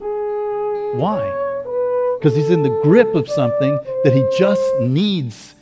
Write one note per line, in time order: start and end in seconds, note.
0.00 1.08 G#4
1.08 1.63 C#5
1.65 2.20 B4
2.20 3.28 A4
3.28 3.82 D5
3.85 4.90 C5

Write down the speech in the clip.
Why? Because he's in the grip of something that he just needs